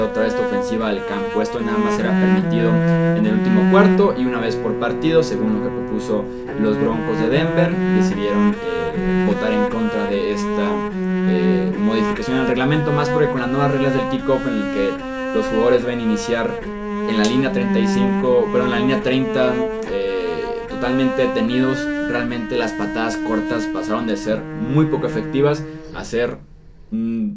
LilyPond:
\new Staff \with { instrumentName = "cello" } { \time 4/4 \tempo 4 = 74 b4 ais4 gis8 fis8 e4 | fis4 b,2. | cis8 dis8 e8 fis8 gis8 ais8 fis8 b8 | ais8 gis4 fis4 gis8 ais8 b8~ |
b8 c'4 cis'4 c'4 ais8~ | ais8 gis4 g4 gis4 a8~ | a8 ais4 c'4 d'4 dis'8~ | dis'2 dis2 | }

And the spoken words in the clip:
otra vez tu ofensiva al campo. Esto nada más era permitido en el último cuarto y una vez por partido, según lo que propuso los Broncos de Denver. Decidieron eh, votar en contra de esta eh, modificación al reglamento, más porque con las nuevas reglas del kickoff en el que los jugadores deben iniciar en la línea 35, perdón, en la línea 30, eh, totalmente detenidos. Realmente las patadas cortas pasaron de ser muy poco efectivas a ser, mm,